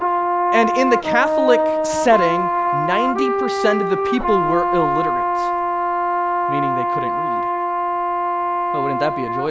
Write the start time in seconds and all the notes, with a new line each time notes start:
0.00 F4
1.03 D#4
2.11 F4
3.15 G4
4.22 F4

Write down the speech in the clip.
and in the Catholic setting, 90% of the people were illiterate, meaning they couldn't read. Oh, wouldn't that be a joy?